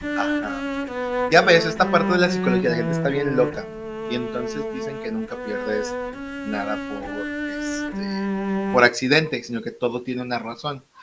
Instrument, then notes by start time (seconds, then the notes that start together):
cello
0.02 D4
0.44 C#4
0.87 B3
1.32 A3
1.78 G3
2.19 F#3
2.65 E3
3.13 D3
3.53 A3
5.28 B3
6.13 C#4
7.05 D4
7.92 G3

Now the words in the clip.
Ajá. Ya ves, esta parte de la psicología, la gente está bien loca. Y entonces dicen que nunca pierdes nada por este por accidente, sino que todo tiene una razón.